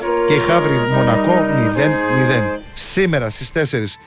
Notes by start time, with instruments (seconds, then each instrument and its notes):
0.00 bassoon A#3, clarinet F4, oboe A#4, flute C#5
0.45 bassoon G#3
0.89 bassoon G3, clarinet D#4, flute D#5
1.74 bassoon G#3, oboe G#4, flute C5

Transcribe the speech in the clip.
και η Χαύρη Μονακό 0-0. Σήμερα στις 4